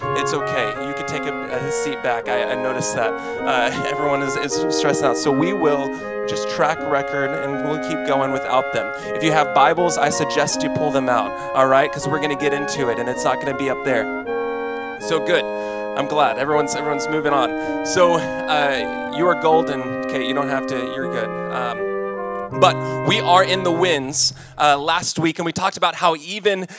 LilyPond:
<<
  \new Staff \with { instrumentName = "trumpet" } { \time 4/4 \tempo 4 = 80 cis''8 dis''8 f''4 fis''4 gis''4 | fis''4 f''4 dis''2~ | dis''4 f''4 fis''4 f''4 | dis''8 f''8 fis''8 ais''8 gis''2 |
ais''8 gis''8 ais''4 f''4 g''4 | gis''2 f''4 g''4 | gis''4 g''8 f''8 dis''2 | d''2 c''2 | }
  \new Staff \with { instrumentName = "horn" } { \time 4/4 gis'4 cis''2 c''4 | ais'4 gis'4 g'4 gis'4 | c''4 cis''4 dis''4 cis''4 | c''4 cis''4 dis''4 cis''4~ |
cis''2 gis'4 ais'4 | c''2 ais'2 | c''4 d''4 c''2~ | c''4 b'4 g'2 | }
  \new Staff \with { instrumentName = "trombone" } { \time 4/4 f'8 fis'8 gis'4 ais'4 dis'4 | cis'8 dis'8 f'4 ais4 c'8 dis'8 | gis'1~ | gis'4 fis'8 f'8 dis'4 f'4 |
fis'4 cis'8 dis'8 f'8 dis'8 cis'4 | dis'2 d'4 dis'4~ | dis'4 d'4 g'2 | gis'4 g'8 f'8 dis'2 | }
  \new Staff \with { instrumentName = "tuba" } { \time 4/4 cis4 cis'8 c'8 ais4 gis4 | ais8 c'8 cis'4 dis'4 c'4 | gis4 cis'4 c'4 cis'4 | gis4 ais4 c'4 cis'4 |
fis8 gis8 ais8 b8 cis'8 c'8 ais4 | gis2 ais4 dis'8 d'8 | c'4 b4 c'2 | f4 g4 c2 | }
>>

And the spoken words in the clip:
It's okay. You could take a, a seat back. I, I noticed that uh, everyone is, is stressing out. So we will just track record and we'll keep going without them. If you have Bibles, I suggest you pull them out, all right? Because we're going to get into it and it's not going to be up there. So good. I'm glad everyone's everyone's moving on. So uh, you are golden. Kate. you don't have to. You're good. Um, but we are in the wins uh, last week and we talked about how even